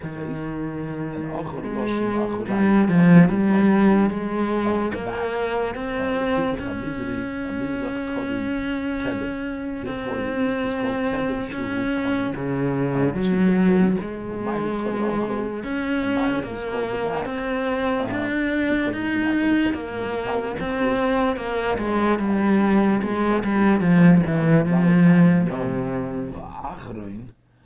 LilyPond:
\new Staff \with { instrumentName = "cello" } { \time 4/4 \tempo 4 = 73 dis2 gis4 g8 f8 | g4 gis4 ais4 c'4 | cis'1 | c'2 cis'4 cis4 |
fis4 gis2 cis'4 | ais4 c'4 d'4 dis'4 | ais4 c'4 ais8 gis8 g4 | gis8 g8 f8 e8 f4 c4 | }